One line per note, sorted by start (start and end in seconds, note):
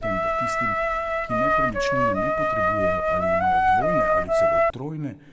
0.01 1.28 E5
1.28 1.71 D#5
1.74 2.14 C#5
2.14 3.20 D#5
3.20 3.40 E5
3.40 3.81 F#5
3.81 4.23 D#5
4.27 4.70 E5